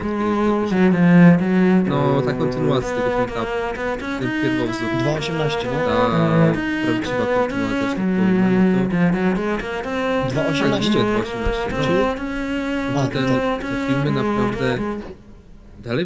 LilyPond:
\new Staff \with { instrumentName = "cello" } { \time 4/4 \tempo 4 = 128 gis4. fis8 f4 fis4 | b,2 b4 ais4 | b8 cis'8 dis'4 e'4 ais4 | b4 e4 dis'4 b4 |
cis'4 fis2 f8 fis8 | gis8 ais8 c'4 cis'4 gis4 | ais4 c'4 cis'2 | c'4 cis'4 gis4 ais8 gis8 | }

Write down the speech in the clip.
od kiedy te, wyszedł ten. No, ta kontynuacja tego filmu, ta, ten pierwowzór, 2.18, no. ta prawdziwa kontynuacja, że tak to ujmę, no to. Tak, 2.18. mówię 2.18, no. Czyli No to A, ten, tak. te filmy naprawdę dalej